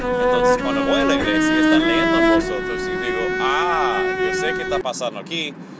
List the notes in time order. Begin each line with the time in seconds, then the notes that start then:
0.00 B3
0.58 C#4
1.24 D#4
1.80 E4
2.41 F#4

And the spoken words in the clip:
Entonces cuando voy a la iglesia y están leyendo en vosotros y digo, ah, yo sé qué está pasando aquí,